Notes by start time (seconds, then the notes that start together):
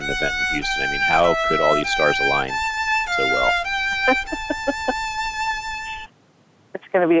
0.00 F#5
0.61 G5
1.23 E5
1.83 G5
2.48 A5
3.06 F5
3.64 G5
4.26 A5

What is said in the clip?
an event in Houston. I mean, how could all these stars align so well? going to be.